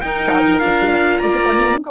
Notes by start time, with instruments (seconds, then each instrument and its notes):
0.00 cello D#4, viola D#4, oboe A#4, trumpet G5
0.59 cello D4, viola F4, trumpet F5
1.18 cello A#3, oboe D5, trumpet A#5